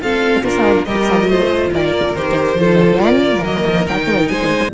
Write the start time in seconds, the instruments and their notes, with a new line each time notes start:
0.00 viola C4, cello F4, violin A4 F5
0.43 cello A#3, viola D4, violin F4 A#4
0.85 cello G3, viola G4, violin A#4 D#5
1.27 cello A3, viola F4, violin C5
1.71 cello A#3, violin A#4 D5
2.15 cello D#3, viola G4, violin C5
2.55 cello F3, viola F4, violin A4
2.99 cello A#3, violin A#4 D5
3.42 cello F#3, viola A#3, violin D#5
3.67 cello F3
3.85 cello D#3, viola D#4, violin G5
4.27 cello G#3, violin C5 G#5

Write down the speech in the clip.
itu selalu diperiksa dulu baik itu dicek suhu badan dan tangan kita tuh wajib untuk